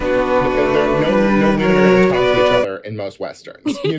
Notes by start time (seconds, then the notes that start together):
0.00 B3 D4 F#4 B4
0.52 A3
1.07 G3 B4
1.57 F#3 F#4 A#4 C#5
2.10 B3 B4 D5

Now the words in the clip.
there no no women are going to talk to each other in most westerns you